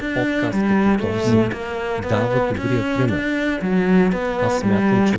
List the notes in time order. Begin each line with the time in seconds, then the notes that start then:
0.00 D4
0.52 G3
0.99 A3
1.52 A#3
2.02 B3
2.57 C#4
3.08 D4
3.61 F#3
4.12 B3
4.61 G3